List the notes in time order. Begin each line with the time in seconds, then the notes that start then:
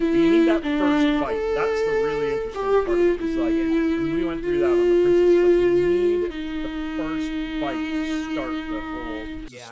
0.00 E4
0.62 D4
1.26 A4
2.54 G4
2.86 F4
3.19 E4
4.42 F4
6.30 D#4